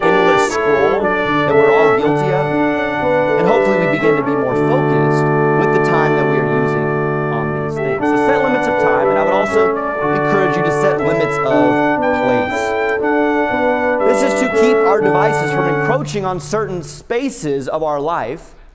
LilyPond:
<<
  \new Staff \with { instrumentName = "trumpet" } { \time 4/4 \tempo 4 = 120 d''4 cis''4 d''4 e''4 | fis''2. e''4~ | e''8 d''2.~ d''8~ | d''2.~ d''8 e''8 |
fis''2 e''4. d''8~ | d''2 e''4 fis''4 | g''2 fis''2 | e''2 fis''2 | }
  \new Staff \with { instrumentName = "horn" } { \time 4/4 g'4 a'2.~ | a'2 b'2 | a'4 fis'2.~ | fis'2.~ fis'8 g'8 |
a'4 b'2 a'4~ | a'1 | b'4 a'2 b'4~ | b'4 a'2. | }
  \new Staff \with { instrumentName = "trombone" } { \time 4/4 d'4 e'4 d'4. cis'8 | d'1 | cis'4 a2.~ | a1 |
d'2. cis'4 | fis'2 e'4 d'4~ | d'4 e'4 d'2~ | d'4 cis'4 d'4 cis'4 | }
  \new Staff \with { instrumentName = "tuba" } { \time 4/4 ais4 a8 g8 fis8 d8 a4 | d4 d'8 cis'8 b8 a8 g4 | a4 d2.~ | d1 |
d'8 cis'8 b8 a8 g4 a4 | d2 cis'4 d'4 | b4 cis'4 d'4 b4 | g4 a4 d2 | }
>>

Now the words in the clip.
endless scroll that we're all guilty of. And hopefully, we begin to be more focused with the time that we are using on these things. So, set limits of time, and I would also encourage you to set limits of place. This is to keep our devices from encroaching on certain spaces of our life